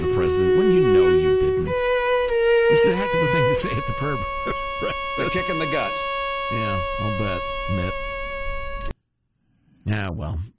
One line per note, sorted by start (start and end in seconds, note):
0.00 1.65 F#4
1.66 2.29 B4
2.29 2.94 A#4
2.94 3.60 B4
3.61 8.89 C#5